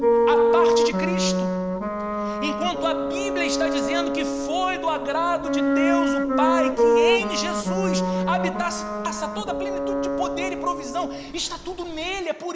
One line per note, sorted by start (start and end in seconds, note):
0.00 0.90 A#3
0.91 1.79 F#3
1.79 2.69 G#3
2.72 5.40 C#3
5.41 6.27 C#4
6.27 6.72 C4
6.76 7.19 A#3
7.19 7.64 G#3
7.64 8.53 F#3
8.53 9.42 G#3
9.44 11.23 C#3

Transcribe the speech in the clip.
a parte de Cristo. Enquanto a Bíblia está dizendo que foi do agrado de Deus, o Pai, que em Jesus habitasse passa toda a plenitude de poder e provisão, está tudo nele, é por